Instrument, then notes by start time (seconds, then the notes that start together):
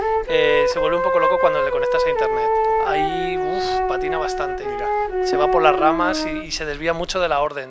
flute
0.00 A4
0.26 B4
0.75 C5
1.68 B4
2.15 A4
2.85 G4
3.07 F#4
4.60 G#4
5.08 F#4
5.78 E4
6.00 D#4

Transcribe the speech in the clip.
eh, se vuelve un poco loco cuando le conectas a Internet. Ahí, uff, patina bastante. mira. Se va por las ramas y, y se desvía mucho de la orden.